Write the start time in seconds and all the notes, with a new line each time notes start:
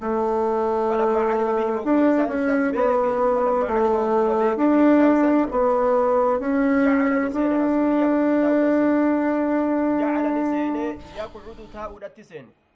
0.00 A3
1.84 D4
2.28 C#4
2.75 B3
3.67 A3
4.56 D4
5.51 B3
6.39 C#4
7.33 D4